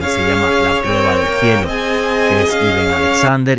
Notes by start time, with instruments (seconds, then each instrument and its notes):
0.00 cello C#4, viola G#4, violin C#5 F5
0.84 cello C4, viola A#4, violin G5
1.28 cello A#3
1.63 cello C4, viola G#4, violin D#5 G#5
2.49 cello C#4, violin F5
2.90 violin C#5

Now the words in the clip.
que se llama La prueba del cielo, que es Iben Alexander.